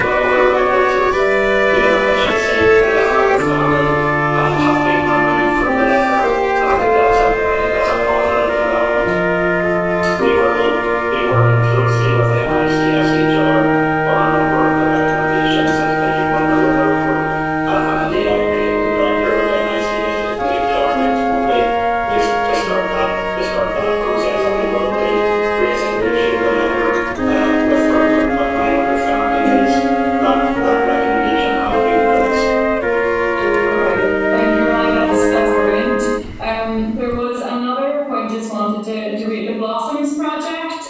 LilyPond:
<<
  \new Staff \with { instrumentName = "flute" } { \time 4/4 \tempo 4 = 53 d''4 e''2 d''4 | a''4 g''4 f''8 dis''8 d''4 | dis''4 d''2 g''4~ | g''1 |
dis''2 f''2 | dis''2. cis''4 | dis''4 f''2 fis''4 | f''8 dis''8 cis''4 dis''4 c''4 | }
  \new Staff \with { instrumentName = "trumpet" } { \time 4/4 b'8 cis''8 d''4 cis''4 a'4 | d''4. c''2 ais'8~ | ais'8 a'8 ais'2.~ | ais'1 |
c''2 cis''2~ | cis''2 c''4 ais'4 | gis'2. ais'4 | c''4 ais'2 gis'4 | }
  \new Staff \with { instrumentName = "cello" } { \time 4/4 fis'4 b'4 a'8 g'8 f'4~ | f'4 g'4 f'2~ | f'2. dis'4~ | dis'1~ |
dis'4 gis'2 ais'4~ | ais'4 gis'2 f'4 | dis'4 cis'2. | c'4 f'4 dis'2 | }
  \new Staff \with { instrumentName = "tuba" } { \time 4/4 b4 g4 a4 d4 | d'4 c'8 ais8 a4 ais4 | f4 ais4 ais,4 dis4~ | dis1 |
gis2 cis'8 c'8 ais8 gis8 | fis4 gis8 g8 gis4 ais4 | c'4 cis'4 c'4 ais4 | a4 ais8 gis8 g4 gis4 | }
>>